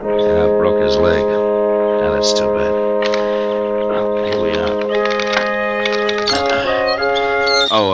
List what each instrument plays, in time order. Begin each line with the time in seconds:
0.00 tuba G#3, trombone D#4, horn C5, trumpet G#5
4.88 trombone G#4, trumpet D#5
6.28 tuba C#4, horn C#5, trumpet F5
6.63 trombone F#4, horn C5, trumpet D#5
6.98 trombone G#4, horn C#5, trumpet F5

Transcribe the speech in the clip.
Yeah, broke his leg. Now that's too bad. Well, here we are. Oh,